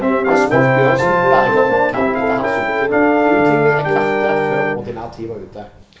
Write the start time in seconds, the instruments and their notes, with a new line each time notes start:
0.00 tuba C4, trombone C4, horn G4, trumpet E5
0.24 trombone D4, trumpet F5
0.50 tuba C3, trombone E4, horn C5, trumpet G5
0.98 tuba F3, trombone F4, trumpet A5
1.22 tuba G3
1.45 tuba A3, trombone C4
1.68 tuba A#3, trombone D4
1.93 tuba C4, trombone E4, horn G4, trumpet E5
2.15 horn A4, trumpet F5
2.40 tuba C#4, horn A#4, trumpet G5
2.65 horn A4
2.89 trombone D4, tuba D4, trumpet F5
3.38 tuba D3
3.83 tuba G3, horn A#4, trumpet G5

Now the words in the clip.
mens Rolf Bjørnsen berga omkamp etter hans utligning, utligning et kvarter før ordinær tid var ute.